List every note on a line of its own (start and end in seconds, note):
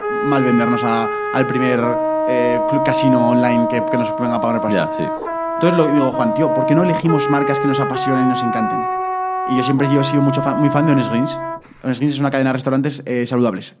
0.00 1.80 G#4
1.80 5.21 D#4
5.25 6.11 E4
6.11 7.02 D#4
7.07 7.93 G#4
7.93 9.75 F#4
9.79 11.61 E4